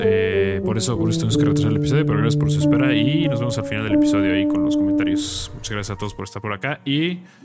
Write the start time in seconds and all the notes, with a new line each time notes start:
0.00 A3
0.31 G3
0.62 F#3
0.95 E3
1.31 D3
2.60 D4
3.21 C#4
3.89 D4